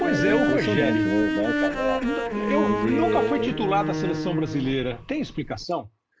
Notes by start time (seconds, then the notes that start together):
0.00 D4
0.58 D#4
1.43 D4
1.73 C4
2.03 A#3
2.30 G#3
2.89 A#3
3.49 D#3